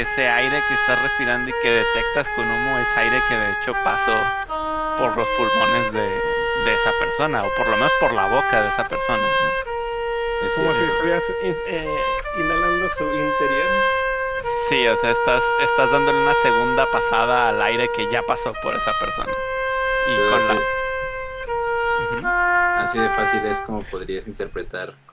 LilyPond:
\new Staff \with { instrumentName = "oboe" } { \time 4/4 \tempo 4 = 81 gis'2 ais'4 gis'4~ | gis'4 g'4 dis'4 c''4 | ais'2 c''4 g'4 | c''4 ais'2. |
c''8 d''4 c''2 ais'8~ | ais'1~ | ais'4 dis''4 c''2~ | c''4 ais'4 f'4 g'4 | }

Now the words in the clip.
ese aire que estás respirando y que detectas con humo es aire que de hecho pasó por los pulmones de, de esa persona, o por lo menos por la boca de esa persona, ¿no? Es Como si estuvieras in- eh, inhalando su interior. Sí, o sea, estás, estás dándole una segunda pasada al aire que ya pasó por esa persona. Y con la... así, Ujú. así de fácil es como podrías interpretar